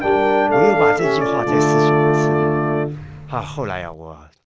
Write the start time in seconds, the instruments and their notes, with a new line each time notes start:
0.00 tuba G3, trombone D4, horn A#4, trumpet G5
0.47 tuba A3, horn A4, trumpet F5
0.98 trombone C#4, horn G4, trumpet E5
1.20 horn F4, trumpet D5
1.44 tuba D3, trombone A3